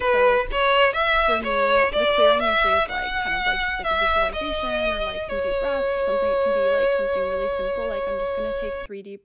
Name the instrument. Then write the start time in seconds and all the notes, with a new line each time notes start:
violin
0.00 B4
0.51 C#5
0.93 E5
1.44 C#5
1.92 D5
2.40 E5
2.88 F#5
3.83 E5
4.32 D#5
5.28 C#5